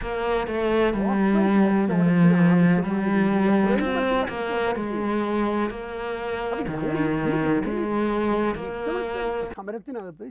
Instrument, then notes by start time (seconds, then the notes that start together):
cello
0.01 A#3
0.47 A3
0.93 G3
1.88 F3
2.83 G3
3.80 C4
4.28 A#3
4.75 G#3
5.70 A#3
6.67 D#3
7.64 G#3
8.55 A#3